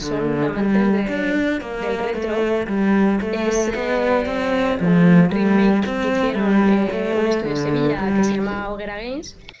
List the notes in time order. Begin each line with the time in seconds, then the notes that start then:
0.00 D3
0.54 G3
1.08 D4
1.60 A#3
2.13 A3
2.67 G3
3.20 A3
3.74 B3
4.25 C4
4.79 F3
5.30 G3
5.86 C4
6.34 G3
6.92 A3
7.44 D3
7.97 G3